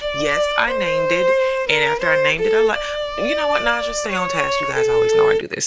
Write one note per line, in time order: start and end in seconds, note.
0.00 0.67 D5
0.67 1.67 C5
1.67 1.99 A#4
1.99 2.33 C5
2.38 2.72 A4
2.73 4.09 D5
4.09 4.74 C#5
4.74 5.41 A4